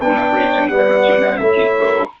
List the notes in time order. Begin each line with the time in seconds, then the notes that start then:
0.00 B3 D4 B4 G5
0.34 C#5
0.68 G3 B3 D5 F#5
1.37 A3 E4 C#5 E5